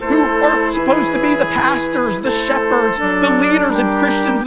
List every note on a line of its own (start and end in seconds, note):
0.00 0.74 A3
0.00 2.96 E4
0.00 0.72 A4
0.00 0.73 C5
0.72 2.22 E3
0.72 2.20 G#4
0.72 2.22 B4
2.23 2.97 A3
2.23 3.71 A4
2.23 2.98 C5
2.96 3.68 F#3
2.96 4.44 D4
2.96 3.68 D5
3.68 4.42 G3
3.68 4.44 G4
3.68 4.42 A#4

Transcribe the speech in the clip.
who are supposed to be the pastors, the shepherds, the leaders and Christians of